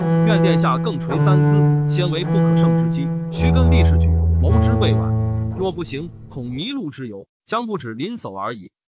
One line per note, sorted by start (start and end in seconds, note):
0.00 1.11 E3
1.14 2.25 D3
2.25 3.36 E3
3.36 4.47 E2
4.47 5.58 A2